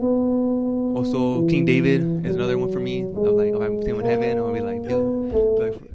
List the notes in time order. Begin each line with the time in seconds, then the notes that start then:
0.00 B3
1.34 E3
2.25 F#3
3.14 G#3
4.01 A#3
4.88 B3
5.32 A3